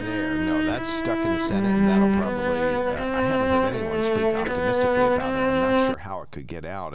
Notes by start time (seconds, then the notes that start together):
0.00 D#4
0.76 E4
1.49 G3
2.23 B3
2.98 C4
3.72 A3
4.47 B3
5.20 C4